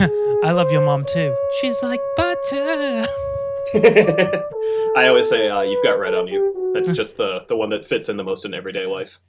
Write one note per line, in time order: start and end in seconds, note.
0.00 0.50 G#4
0.50 1.01 C5
1.02 4.02 C#5
4.02 4.52 D5
4.52 5.53 A4
5.53 6.03 B4
6.03 6.29 A4
6.30 6.54 G4
6.54 7.05 F#4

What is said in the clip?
"I love your mom too." She's like butter. I always say uh, you've got red on you. That's just the the one that fits in the most in everyday life.